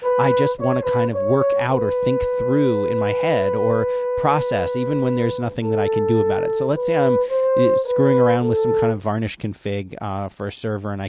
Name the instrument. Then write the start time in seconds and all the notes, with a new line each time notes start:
horn
0.02 B4
0.59 C#5
0.83 B4
1.12 C#5
1.69 B4
5.60 A4
6.73 B4
7.28 C5
7.85 B4
8.40 A4